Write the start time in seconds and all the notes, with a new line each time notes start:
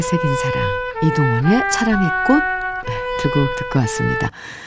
0.00 B4
0.94 A4
1.43 G4
1.90 F#4
2.84 B4
3.81 A4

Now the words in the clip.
새긴 사랑 이동원의 사랑의 꽃두곡 듣고 왔습니다.